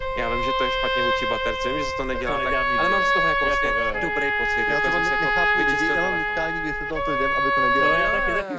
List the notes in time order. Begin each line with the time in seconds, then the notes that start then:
0.00 C5
2.25 C#5
3.93 G#4
6.94 C#5